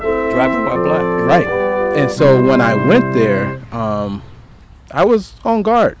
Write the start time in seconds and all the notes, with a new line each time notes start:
0.00 A3 C4 E4 E5
0.34 C4
0.72 F3 A4 D5
1.44 G3 B3 G4
1.78 F4
2.14 C3 G3 E4 C5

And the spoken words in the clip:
Driving while black. Right. And so when I went there, um, I was on guard.